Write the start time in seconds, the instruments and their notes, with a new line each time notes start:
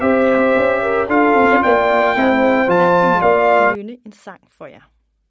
0.00 tuba C4, trombone G4, horn C5, trumpet E5
0.55 tuba C#4
0.82 horn A#4
1.07 tuba D4, trombone F4, horn A4, trumpet F5
1.34 tuba C4
1.62 tuba A#3, horn D5, trumpet G5
2.16 tuba C4, trombone E4, horn C5
2.67 tuba F3, trombone F4, trumpet A5
3.20 tuba A#3, horn D5, trumpet F5